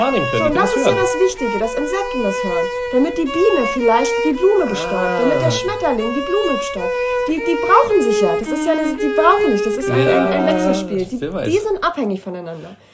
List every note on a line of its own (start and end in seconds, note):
0.00 0.50 C#5
0.50 1.32 B4
1.36 1.61 A#4
1.61 3.25 B4
3.26 3.78 C#5
3.78 4.32 A#4
4.34 5.97 B4
5.98 6.77 C#5
6.77 7.31 B4
7.37 7.88 A#4
7.88 8.43 G#4
8.45 8.97 D#4
8.97 9.79 G#4
9.80 10.35 G4
10.36 10.90 D#4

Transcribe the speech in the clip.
wahrnehmen können. So, und das, das ist ja das Wichtige, dass Insekten das hören. Damit die Biene vielleicht die Blume bestäubt, ah. damit der Schmetterling die Blume bestäubt. Die, die brauchen sich ja. Das ist ja eine, die brauchen nicht. Das ist ein, ja, ein, ein Wechselspiel. Die, die sind abhängig voneinander.